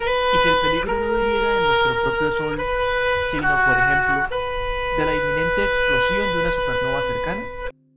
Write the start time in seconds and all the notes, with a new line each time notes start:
0.00 B4
0.86 A#4
2.57 B4
3.41 F#4
4.31 B4